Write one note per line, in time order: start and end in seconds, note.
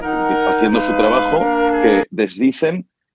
0.00 0.71 D#3
0.00 1.36 D#4
0.00 0.69 A#4
0.00 0.69 F#5
0.71 1.39 G#3
0.71 1.39 B4
0.71 2.03 F5
1.38 2.03 A#3
1.38 2.03 D4
1.38 1.71 A#4
1.71 2.03 G#4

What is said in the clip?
haciendo su trabajo que desdicen